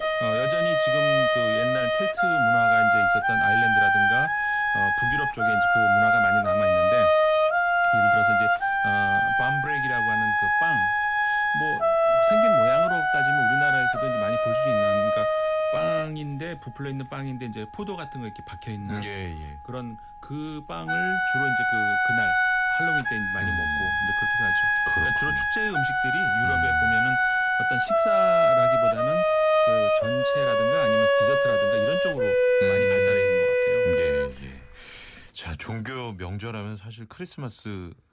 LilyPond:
\new Staff \with { instrumentName = "clarinet" } { \time 4/4 \tempo 4 = 56 dis''2 f''4 g''4 | gis''4 f''4 dis''4 f''4 | g''4 gis''2 e''4 | fis''4 dis''2 gis''4~ |
gis''2.~ gis''8 fis''8~ | fis''4. gis''2~ gis''8 | fis''2 e''4 dis''4 | cis''2 b'2 | }